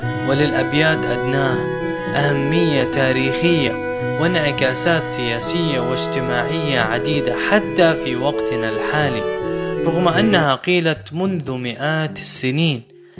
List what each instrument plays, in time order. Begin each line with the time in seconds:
0.00 tuba B2, viola D#4, violin B4, clarinet F#5
0.33 tuba C#4, viola E4
0.72 tuba D#4, viola F#4
1.09 tuba B3
1.42 tuba E3, clarinet G#5
1.80 tuba F#3, viola E4
1.99 viola D#4
2.16 tuba G#3, viola E4
2.51 tuba A3
2.90 tuba B3, clarinet F#5
3.98 tuba B2, viola D#4
5.40 tuba E3, viola G#4, clarinet E5
6.87 tuba G#3, viola E4, clarinet B4
8.30 tuba A3, violin A4, clarinet C#5
8.66 tuba G#3
9.02 tuba F#3, viola F#4, clarinet D5
9.40 tuba E3, clarinet C#5
9.75 tuba D3, clarinet B4
10.10 tuba B2, viola E4, violin G#4
10.29 viola D4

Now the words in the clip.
وللأبيات أدناه أهمية تاريخية وانعكاسات سياسية واجتماعية عديدة حتى في وقتنا الحالي رغم أنها قيلت منذ مئات السنين.